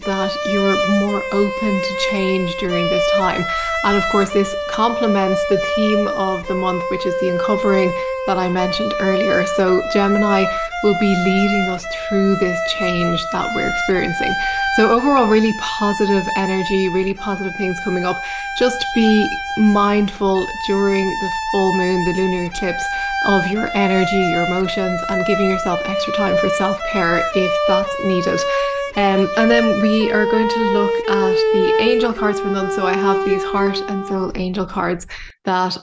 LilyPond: \new Staff \with { instrumentName = "violin" } { \time 4/4 \tempo 4 = 56 d''4 c''4. d''8 e''4 | d''2 c''2 | d''4 e''4 f''4 e''4~ | e''8 f''8 g''4 a''2 |
g''2. a''4~ | a''4 g''4 f''4 e''4 | d''4 e''8 d''8 cis''4 d''4 | ais'4 a'4 g'2 | }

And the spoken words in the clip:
that you're more open to change during this time. And of course, this complements the theme of the month, which is the uncovering that I mentioned earlier. So Gemini will be leading us through this change that we're experiencing. So overall, really positive energy, really positive things coming up. Just be mindful during the full moon, the lunar eclipse, of your energy, your emotions, and giving yourself extra time for self care if that's needed. Um, and then we are going to look at the angel cards for none. So I have these heart and soul angel cards that